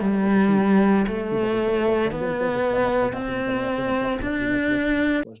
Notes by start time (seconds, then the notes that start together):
0.00 G3
1.07 A3
2.11 B3
3.12 C4
4.21 D4